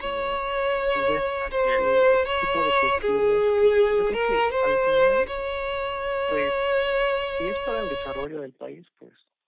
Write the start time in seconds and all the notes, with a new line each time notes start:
0.00 C#5
1.50 C5
2.25 C#5
3.01 G#4
4.13 A#4
4.51 C5
5.27 C#5